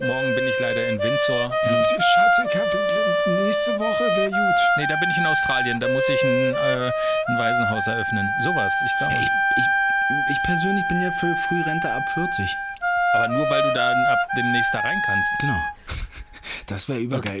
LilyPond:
\new Staff \with { instrumentName = "clarinet" } { \time 4/4 \tempo 4 = 122 c''2 d''4 dis''4 | f''4 d''2~ d''8. dis''16~ | dis''8. f''4 g''2 c''16~ | c''4~ c''16 d''8 dis''4 f''4 g''16~ |
g''1~ | g''1~ | g''2 f''4 dis''4 | f''4 g''4 gis''2 | }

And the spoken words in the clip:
Morgen bin ich leider in Windsor. Schatz, ich hab, nächste Woche wäre gut. Nee, da bin ich in Australien. Da muss ich ein, äh, ein Waisenhaus eröffnen. Sowas, ich glaube. Ich, ich, ich persönlich bin ja für Frührente ab 40. Aber nur weil du da ab demnächst da rein kannst. Genau. Das wäre übergeil.